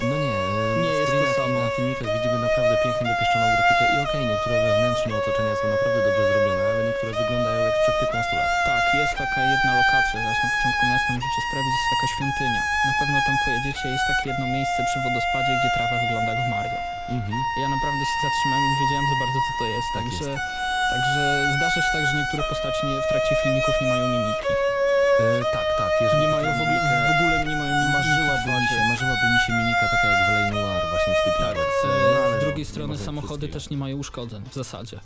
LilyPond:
\new Staff \with { instrumentName = "violin" } { \time 4/4 \tempo 4 = 59 cis''2 dis''4 f''4 | dis''4 cis''2 dis''4 | f''4 g''4 gis''4 ais''4 | gis''4. fis''8 f''2~ |
f''4 ais''2. | fis''2 dis''2 | cis''4 dis''4 f''4 fis''4 | gis''8 fis''8 f''4 dis''4 cis''4 | }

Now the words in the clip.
No nie, e, Nie jest to samo. na filmikach widzimy naprawdę pięknie dopieszczoną grafikę i okej, niektóre wewnętrzne otoczenia są naprawdę dobrze zrobione, ale niektóre wyglądają jak sprzed 15 lat. Tak, jest taka jedna lokacja, zaraz na początku miasta możecie sprawdzić, jest taka świątynia. Na pewno tam pojedziecie, jest takie jedno miejsce przy wodospadzie, gdzie trawa wygląda jak w Mario. Mhm. Ja naprawdę się zatrzymałem i nie wiedziałem za bardzo co to jest, Tak także, jest. także zdarza się tak, że niektóre postaci nie, w trakcie filmików nie mają mimiki. E, tak, tak, jeżeli nie mają w ogóle, w ogóle nie mają mimiki marzyłaby mi, się, marzyłaby mi się mimika taka jak w L.A. Noir właśnie w Sleeping Tak, Dogs. e, No, ale z drugiej no, strony samochody też nie mają uszkodzeń w zasadzie.